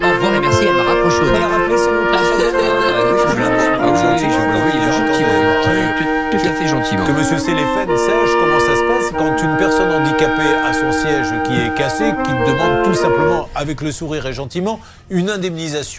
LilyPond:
<<
  \new Staff \with { instrumentName = "flute" } { \time 4/4 \tempo 4 = 143 c''2 d''4 c''4 | d''2 c''4 d''4 | dis''4 f''4 g''2~ | g''1~ |
g''4.~ g''16 a''4 ais''4~ ais''16~ | ais''4.~ ais''16 g''2~ g''16~ | g''1~ | g''2 f''8. dis''16 cis''4 | }
  \new Staff \with { instrumentName = "oboe" } { \time 4/4 a'8 ais'8 c''4. ais'4 a'8 | ais'2 c''4. ais'8 | a'4 ais'2.~ | ais'1~ |
ais'4.~ ais'16 c''4 d''4~ d''16~ | d''4.~ d''16 ais'2~ ais'16~ | ais'1~ | ais'4 c''2 ais'4 | }
  \new Staff \with { instrumentName = "clarinet" } { \time 4/4 f'1~ | f'1 | dis'4 f'4 dis'2~ | dis'1~ |
dis'2~ dis'8. f'4~ f'16~ | f'4.~ f'16 dis'2~ dis'16~ | dis'1~ | dis'2 f'2 | }
  \new Staff \with { instrumentName = "bassoon" } { \time 4/4 f8 g8 a8 f8 ais4 f4 | ais2 a4 ais4 | c'4 d'4 dis'2 | dis2.~ dis8. dis'16~ |
dis'8. cis'4 c'4 ais4~ ais16~ | ais4.~ ais16 dis2~ dis16~ | dis1 | dis'8 d'8 c'8 ais8 a4 ais4 | }
>>